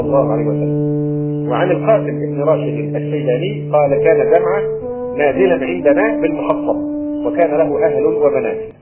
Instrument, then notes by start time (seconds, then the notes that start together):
tuba
0.00 D3
3.88 A3
4.80 B3
5.33 C4
5.80 D4
7.72 A3